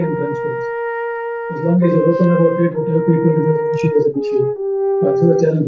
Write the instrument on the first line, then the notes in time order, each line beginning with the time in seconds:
horn
0.00 A#4
1.81 C5
2.74 A#4
4.13 G#4
4.55 G4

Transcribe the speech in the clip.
and transparency. As long as you're open about it, you tell people if there's an issue, there's an issue. Uh, this is the challenge